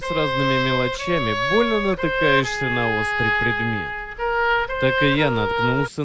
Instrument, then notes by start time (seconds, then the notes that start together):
oboe
0.01 C5
0.98 C#5
1.97 C5
2.43 G#4
4.18 A#4
4.68 C5
5.17 A#4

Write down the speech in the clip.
с разными мелочами, больно натыкаешься на острый предмет. Так и я наткнулся